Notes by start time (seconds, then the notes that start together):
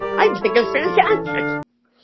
0.00 G3 G4 A#4 D5
0.21 F4
0.41 A3 E4 A4 C#5
0.61 G3
0.81 F3 F4 D5
1.02 E3 C#4 E5
1.24 D3 D4 F5